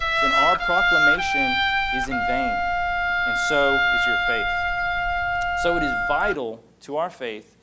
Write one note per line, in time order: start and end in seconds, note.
0.00 0.58 E5
0.59 1.18 F5
1.18 2.06 G5
2.10 6.35 F5